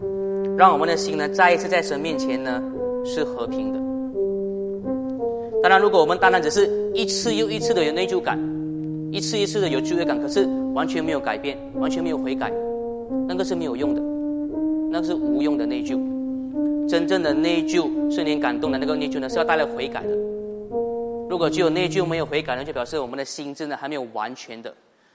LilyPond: \new Staff \with { instrumentName = "tuba" } { \time 4/4 \tempo 4 = 87 g2. c'4 | b4 c'4 g4 c'8 ais8 | a4 ais8 gis8 g8 dis8 ais4 | dis2 dis'8 d'8 c'4 |
cis'4 c'4 ais4 c'4 | d'4 dis'4 d'4 c'4 | d'4 dis'4 d'4 c'4 | ais4 gis4 ais4 dis4 | }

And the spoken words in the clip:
让我们的心呢再一次在神面前呢是和平的。当然，如果我们单单只是一次又一次的有内疚感，一次一次的有罪恶感，可是完全没有改变，完全没有悔改，那个是没有用的，那个是无用的内疚。真正的内疚，圣灵感动的那个内疚呢，是要带来悔改的。如果只有内疚没有悔改呢，就表示我们的心智呢还没有完全的